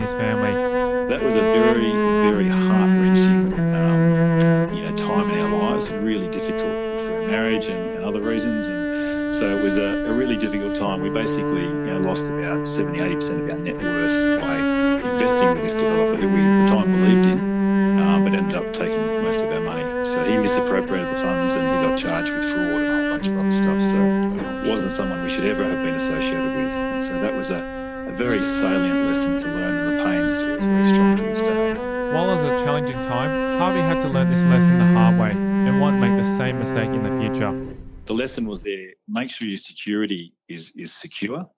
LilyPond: \new Staff \with { instrumentName = "cello" } { \time 4/4 \tempo 4 = 51 b4 a8 gis8 fis4 e4 | gis4 a2 d'4~ | d'4~ d'16 d2~ d8 d'16~ | d'16 cis'8 b8 a8 g8 fis8 g4 a16~ |
a8. b4 c'4 d'4 g16~ | g8. c'2.~ c'16 | cis'4 d'4 g8 a8 b4 | c'4 f4 g4 c4 | }